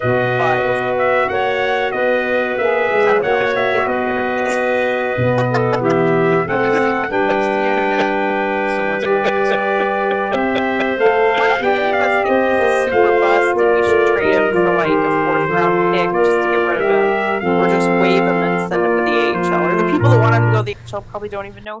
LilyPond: <<
  \new Staff \with { instrumentName = "trumpet" } { \time 4/4 \tempo 4 = 93 dis''4. e''8 fis''4 dis''4 | e''4 fis''8 e''8 dis''2~ | dis''4 e''4 fis''4 g''4~ | g''2 d''2 |
e''4 f''4 g''8 f''8 dis''4 | f''4 d''4 dis''8 d''8 c''4~ | c''4 d''4 e''4 f''4~ | f''4 d''4 c''4 ais'4 | }
  \new Staff \with { instrumentName = "clarinet" } { \time 4/4 b'2 cis''4 b'4~ | b'4 cis''4 b'2~ | b'8 a'8 g'4 a'4 b'4~ | b'1 |
c''2 d''4 c''4~ | c''4 ais'2. | a'4 ais'2 a'4~ | a'4 f'2. | }
  \new Staff \with { instrumentName = "saxophone" } { \time 4/4 fis'1 | gis'4 fis'2. | b2 c'4 d'4~ | d'2 g'2~ |
g'4 a'4 g'2 | f'2 dis'8 f'8 g'4 | f'2 g'4 c'4~ | c'4 ais4. a8 d'4 | }
  \new Staff \with { instrumentName = "tuba" } { \time 4/4 b,4 b4 ais4 b4 | ais8 gis8 ais4 b2 | b,4 e4 a4 g4~ | g1 |
c'4 a4 b4 c'8 ais8 | a4 ais8 a8 g8 f8 dis4 | f4 ais4 g4 f4~ | f4 ais4 f4 ais,4 | }
>>